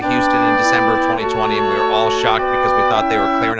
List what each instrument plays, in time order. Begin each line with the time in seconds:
0.00 bassoon B3, clarinet D4, oboe D5, flute G5
0.59 clarinet E4
1.16 bassoon A3, clarinet F#4, oboe C#5, flute A5
2.37 bassoon B3, oboe D5, flute G5
2.94 bassoon C#4, clarinet E4, oboe E5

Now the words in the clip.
Houston in December of 2020, and we were all shocked because we thought they were clearing